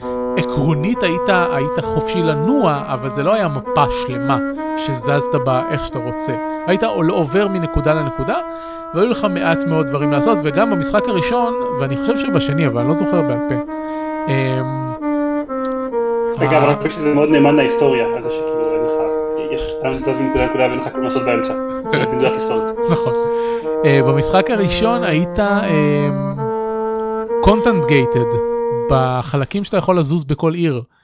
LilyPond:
\new Staff \with { instrumentName = "bassoon" } { \time 4/4 \tempo 4 = 66 b,4 b4 a4 gis4 | b8 cis'8 dis'8 b8 e'8 dis'4. | e'2 cis'4 d'8 cis'8 | b4 cis'4 d'4 dis'4~ |
dis'8 d'8 c'8 ais8 gis4 ais4 | dis2 dis'4 c'4 | a4 ais4 dis4 f4 | g4 a4 ais2 | }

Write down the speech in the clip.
עקרונית היית, היית חופשי לנוע, אבל זה לא היה מפה שלמה. שזזת בה איך שאתה רוצה. היית עובר מנקודה לנקודה, והיו לך מעט מאוד דברים לעשות, וגם במשחק הראשון, ואני חושב שבשני, אבל אני לא זוכר בעל פה. אמ, רגע, אבל אני חושב שזה מאוד נאמן להיסטוריה, אז זה שכאילו אין לך, יש, אתה זז מנקודה לנקודה ואין לך כלום לעשות באמצע, בנקודה היסטורית. נכון. אה, במשחק הראשון היית קונטנט אמ, גייטד, בחלקים שאתה יכול לזוז בכל עיר.